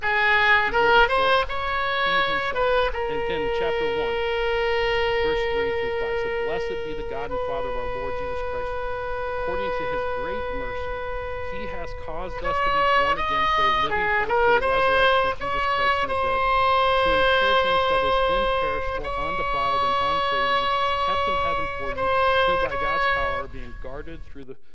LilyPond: \new Staff \with { instrumentName = "oboe" } { \time 4/4 \tempo 4 = 82 gis'4 ais'8 c''8 cis''4. b'8 | ais'1~ | ais'2 b'2~ | b'1~ |
b'4 cis''4 dis''4 gis'8 ais'8 | c''4 cis''4 c''2~ | c''2 cis''2~ | cis''2 c''4 cis''4 | }